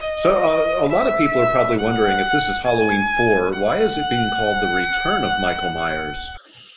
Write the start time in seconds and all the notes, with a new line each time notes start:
0.00 D#5
0.90 E5
1.78 F#5
2.64 G#5
3.52 F#5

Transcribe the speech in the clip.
So uh, a lot of people are probably wondering if this is Halloween 4, why is it being called The Return of Michael Myers?